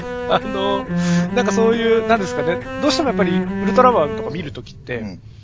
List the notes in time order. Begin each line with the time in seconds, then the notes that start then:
0.00 B3
0.42 C4
0.88 F3
1.28 G3
1.75 A3
2.17 B3
2.64 C4
3.06 F#3
3.47 G3
3.94 A3